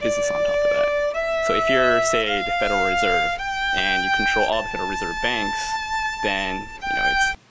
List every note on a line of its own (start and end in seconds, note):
0.00 1.13 D5
1.13 2.25 E5
2.25 3.38 F5
3.38 4.51 G5
4.52 6.78 A5
6.81 7.35 G5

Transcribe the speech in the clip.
business on top of that. So if you're, say, the Federal Reserve and you control all the Federal Reserve banks, then you know it's